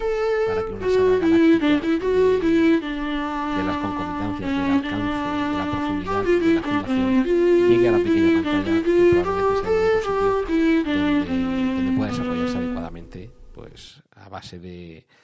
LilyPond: \new Staff \with { instrumentName = "viola" } { \time 4/4 \tempo 4 = 149 a'2 fis'4 e'4 | d'8 e'8 fis'4 e'4 d'4~ | d'2. cis'4 | d'2. g'8 f'8 |
e'8 d'8 c'4 f'2 | e'4 d'8 e'8 f'4 g'4 | a'4 g'4 e'4 d'4 | c'2 b2 | }